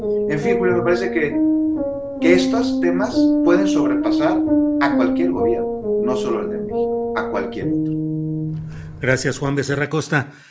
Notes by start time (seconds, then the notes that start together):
0.00 G#3
0.41 A#3
1.30 D#4
1.76 C#4
2.19 C4
3.13 D4
4.01 D#4
4.46 D4
4.90 C4
5.37 A#3
5.82 G#3
6.70 A#3
7.61 D#3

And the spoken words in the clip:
En fin, Julio, me parece que, que estos temas pueden sobrepasar a cualquier gobierno, no solo al de México, a cualquier otro. Gracias, Juan Becerra Costa.